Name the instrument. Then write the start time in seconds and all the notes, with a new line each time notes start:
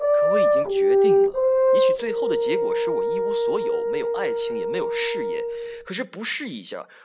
horn
0.00 D5
0.66 G4
1.34 C5
1.99 A#4